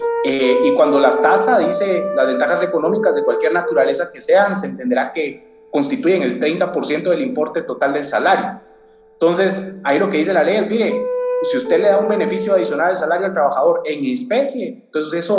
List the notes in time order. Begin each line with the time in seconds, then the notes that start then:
0.00 A#4
0.40 B4
0.79 A4
1.59 D5
2.81 A4
3.63 A#4
4.02 A4
10.87 B4
11.65 A4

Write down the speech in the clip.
Eh, y cuando las tasa dice las ventajas económicas de cualquier naturaleza que sean, se entenderá que constituyen el 30% del importe total del salario. Entonces, ahí lo que dice la ley es, mire, si usted le da un beneficio adicional al salario al trabajador en especie, entonces eso